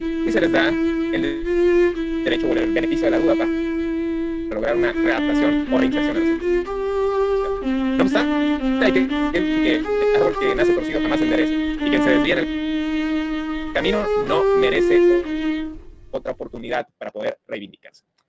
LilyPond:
\new Staff \with { instrumentName = "viola" } { \time 4/4 \tempo 4 = 122 e'2. f'4 | e'1~ | e'4. f'8 e'8 d'4 c'8 | d'8 e'8 f'8 g'2 c'8~ |
c'8 d'4 c'4 d'8 dis'4 | gis'4 g'8 f'8 dis'2 | d'4 dis'2. | ais'8 gis'8 g'4 f'4 dis'4 | }